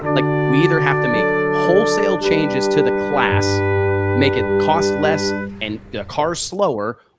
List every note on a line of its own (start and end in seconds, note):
0.00 1.10 D3
0.00 5.45 D4
0.00 1.11 F#4
0.00 2.23 D5
1.11 2.19 F#3
1.11 2.20 A4
2.19 3.28 G3
2.19 5.48 G4
2.19 5.51 B4
3.30 4.37 G2
4.37 5.46 G3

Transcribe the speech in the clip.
Like we either have to make wholesale changes to the class make it cost less and the cars slower